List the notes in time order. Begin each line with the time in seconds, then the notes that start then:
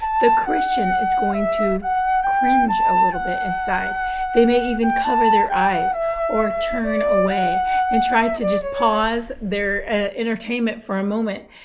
0.00 A5
0.44 F#5
1.33 E5
1.81 F#5
2.21 G5
2.68 A5
3.12 F#5
4.82 G5
5.03 A5
5.49 G5
5.70 F#5
5.92 E5
6.83 D5
7.28 F#5
8.17 E5
8.40 D5
8.61 C#5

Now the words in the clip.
The Christian is going to cringe a little bit inside. They may even cover their eyes or turn away and try to just pause their uh, entertainment for a moment